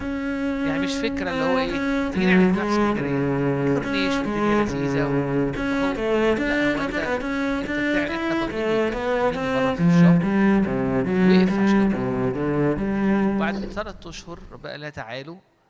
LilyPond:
\new Staff \with { instrumentName = "cello" } { \time 4/4 \tempo 4 = 141 cis'2. c'4 | cis'4 fis4 gis4 cis4~ | cis4 cis'4 gis4 cis4~ | cis4 cis'4 a4 d'4 |
cis'16 d'16 b8 cis'4 d'4 e'4 | a4 b4 c'4 f4 | g4 c4 fis4 g4 | c4 d4 g2 | }